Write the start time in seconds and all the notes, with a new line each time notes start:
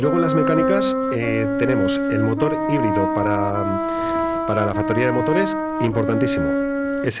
0.00 C4
1.20 C#4
2.36 D#4
3.52 E4
4.72 D#4
5.90 C#4